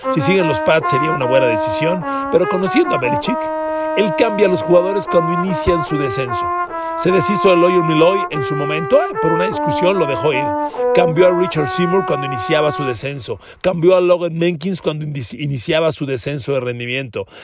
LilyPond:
\new Staff \with { instrumentName = "trombone" } { \time 4/4 \tempo 4 = 148 c'8 cis'8 dis'4 f'4 dis'4~ | dis'4 cis'4 gis'8 fis'8 f'8 d'8 | dis'1~ | dis'8 f'4 dis'8 f'8 g'4 f'8~ |
f'8 e'4 f'2~ f'8~ | f'8 g'2 a'4 d'8~ | d'8 e'4 d'4 b4 e'8~ | e'8 fis'2.~ fis'8 | }